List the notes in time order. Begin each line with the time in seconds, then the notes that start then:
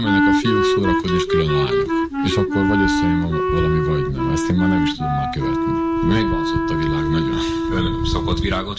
0.03 D4
0.42 F#4
0.81 E4
1.04 F#4
1.26 G4
1.45 F#4
1.67 G4
1.86 E4
2.10 C#4
2.28 F#4
2.47 D4
3.28 F#4
4.15 E4
4.53 D4
4.96 B3
5.36 E4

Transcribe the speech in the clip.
mennek a fiúk szórakozni, és külön a lányok. És akkor vagy összejön valami, vagy nem. Ezt én már nem is tudom már követni. Megváltozott a világ nagyon. Ön szokott virágot